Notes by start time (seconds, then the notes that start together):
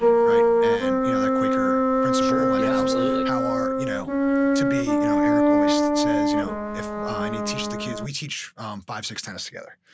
0.00 A#3
0.79 C4
4.06 C#4
4.85 D4
6.45 G#3